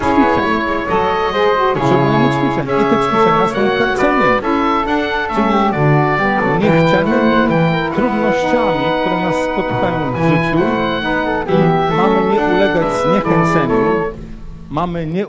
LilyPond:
<<
  \new Staff \with { instrumentName = "oboe" } { \time 4/4 \tempo 4 = 136 cis''2 dis''2 | cis''2 e''2 | fis''4 d''4 e''4 fis''4 | e''4 d''2 g''4 |
fis''4 g''4 fis''2~ | fis''2. gis''4 | fis''2 e''2 | fis''4 e''4 d''4 cis''4 | }
  \new Staff \with { instrumentName = "flute" } { \time 4/4 gis'4 cis''2 c''4 | gis'2 cis''2~ | cis''4 b'4 a'2~ | a'8 g'8 fis'4 g'8 a'8 b'4 |
c''4 b'8 ais'8 b'2~ | b'1 | c''4 b'8 a'8 g'4 a'4~ | a'4 b'4 a'8 gis'8 a'4 | }
  \new Staff \with { instrumentName = "saxophone" } { \time 4/4 e'2 a'4 gis'8 fis'8 | e'2 gis'4 a'4 | fis'2 e'4 d'4 | cis'4 d'4 b4 e'4~ |
e'2. dis'4~ | dis'2. e'4~ | e'4 dis'4 b4 cis'4 | d'4. b8 e'2 | }
  \new Staff \with { instrumentName = "double bass" } { \time 4/4 cis'8 b8 a8 gis8 fis4 gis4 | cis2 cis'4 a4 | ais4 b4 cis'4 d'4 | a4 d4 g8 fis8 e4 |
a4 e4 b2~ | b2 b,4 e4 | a4 b4 e4 a4 | d'4 gis4 e4 a4 | }
>>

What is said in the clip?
ćwiczeń. Potrzebujemy ćwiczeń i te ćwiczenia są karceniem, czyli niechcianymi trudnościami, które nas spotykają w życiu i mamy nie ulegać zniechęceniu, mamy nie